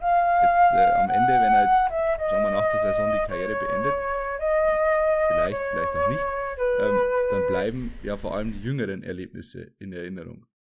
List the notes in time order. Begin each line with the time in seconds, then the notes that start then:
0.00 F5
1.06 F#5
1.89 E5
2.17 D#5
3.28 C#5
4.38 D#5
5.50 C#5
6.57 B4